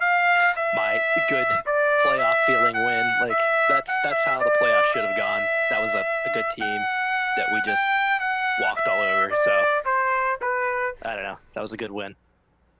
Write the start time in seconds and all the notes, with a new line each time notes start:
0.00 F5
0.55 E5
1.66 D5
2.17 E5
2.73 F#5
3.29 E5
3.87 F#5
4.10 E5
4.40 D5
4.93 E5
6.60 F#5
7.66 G5
8.19 F#5
8.75 E5
9.30 D5
9.85 C5
10.41 B4